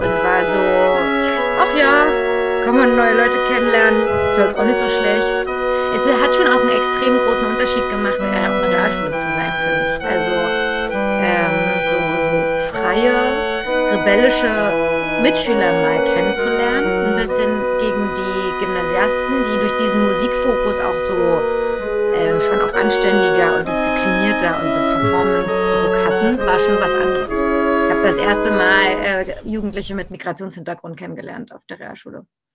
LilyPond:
<<
  \new Staff \with { instrumentName = "oboe" } { \time 4/4 \tempo 4 = 66 e''2. dis''4~ | dis''8 e''8 fis''4 dis''2~ | dis''4 e''4 g''4 fis''4 | g''2 fis''2 |
gis''4 fis''2 dis''4~ | dis''1~ | dis''8 e''8 fis''4 gis''4 e''4 | dis''8 e''16 fis''16 dis''4 cis''4 b'4 | }
  \new Staff \with { instrumentName = "clarinet" } { \time 4/4 b'4 cis''2 b'4~ | b'4 cis''4 b'2~ | b'2. c''4 | b'2 cis''4 b'4~ |
b'4 cis''8 b'8 ais'4 b'4~ | b'1~ | b'4 cis''4 dis''4. cis''8~ | cis''4 c''4 gis'2 | }
  \new Staff \with { instrumentName = "horn" } { \time 4/4 gis'2 fis'2 | gis'4 fis'2.~ | fis'4 b4 e'2~ | e'2. dis'4 |
e'8 dis'8 cis'4 fis'2~ | fis'1 | gis'4 fis'4 dis'4 e'8 gis'8 | a'4 gis'8 fis'8 e'4 dis'4 | }
  \new Staff \with { instrumentName = "bassoon" } { \time 4/4 e'8 dis'8 cis'8 b8 ais4 b4 | ais8 gis8 ais4 b2~ | b4 g8 fis8 e4 a4 | g8 fis8 e4 a4 b4 |
e4 ais4 gis8 fis8 b4~ | b2.~ b16 ais8. | gis4 ais4 c'4 cis'4 | fis4 gis4 cis'4 gis4 | }
>>